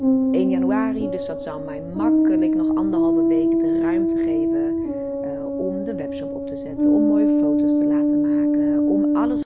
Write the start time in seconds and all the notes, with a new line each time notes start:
0.00 C4
0.99 C#4
1.94 D#4
2.91 E4
4.84 C#4
6.76 D4